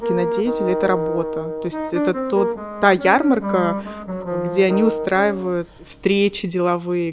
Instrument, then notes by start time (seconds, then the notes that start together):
bassoon
0.00 A#3
0.43 D#3
1.71 D#4
1.93 D4
2.12 C4
2.34 A#3
2.55 G#3
2.97 C#4
3.40 G3
3.84 G#3
4.06 F#3
4.24 F3
4.67 D#3
5.09 C#3